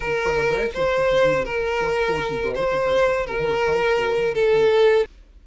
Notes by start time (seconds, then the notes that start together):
0.00 A#4
0.74 C5
1.45 A#4
2.55 C5
3.26 A#4
4.34 A4